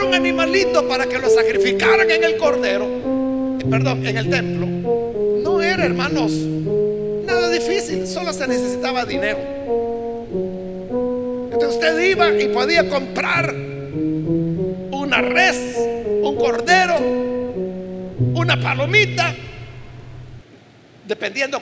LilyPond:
\new Staff \with { instrumentName = "tuba" } { \time 4/4 \tempo 4 = 99 c'4 b4 a8 g8 a4 | b4 c'4 c4 f4 | ais8 gis8 g8 f8 dis4 gis4 | ais4 fis4 b4 cis'4 |
ais4 fis4 b4 ais4 | gis4 fis4 cis4 dis8 e8 | fis4 b4 ais8 gis8 ais8 fis8 | b4 fis4 b,2 | }